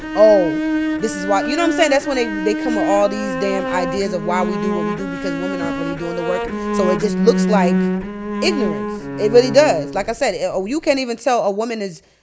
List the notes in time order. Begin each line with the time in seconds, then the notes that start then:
0.00 D#4
1.00 D4
2.02 D#4
3.00 C4
4.03 G#3
4.97 C#4
5.98 A#3
6.50 G#3
7.00 F#3
8.02 G#3
8.99 C#3